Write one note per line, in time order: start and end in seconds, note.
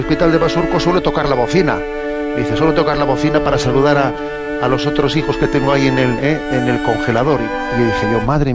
0.00 1.02 C#4
0.00 0.99 E4
0.00 7.23 A4
0.00 1.04 E5
0.99 5.13 D4
0.99 3.09 D4
0.99 5.17 F#5
3.11 4.14 D3
4.14 5.16 D4
5.16 6.19 C#4
5.16 6.19 E4
5.16 6.21 A5
6.19 8.25 D4
6.19 7.24 D4
6.19 7.25 F#5
7.23 8.27 B3
7.23 8.27 B4
7.23 8.27 G5